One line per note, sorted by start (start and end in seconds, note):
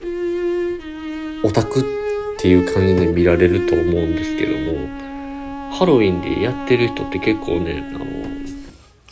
0.03 0.79 F4
0.79 1.58 D#4
1.61 2.36 G#4
2.36 3.15 A4
3.18 3.95 F4
3.95 4.73 D#4
4.73 8.68 C#4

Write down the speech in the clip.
オタクっていう感じで見られると思うんですけどもハロウィンでやってる人って結構ねあの